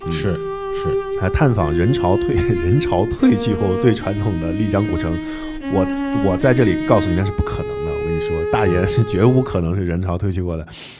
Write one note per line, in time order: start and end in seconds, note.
0.00 1.59 G4
1.59 3.19 F4
3.20 4.00 A#3
4.00 5.60 D#4
5.60 6.40 C#4
6.40 7.20 D#4
7.20 9.60 G#4